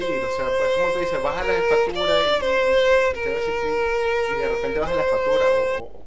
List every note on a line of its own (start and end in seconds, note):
0.00 1.41 C5
1.41 1.89 A#4
1.95 2.40 D5
2.40 3.13 C5
3.14 4.83 A#4
4.85 5.80 C5